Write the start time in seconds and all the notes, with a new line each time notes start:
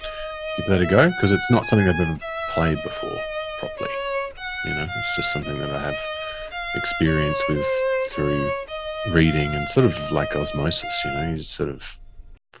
0.00 D#5
0.82 E5
1.08 F#5
1.61 G#5
2.21 E5
2.73 D#5
3.77 C#5
4.36 F#5
4.87 F5
5.42 D#5
6.50 F5
7.05 C#5
7.54 C5
8.11 C#5
8.68 D#5
9.22 F5
9.76 D#5
10.81 F5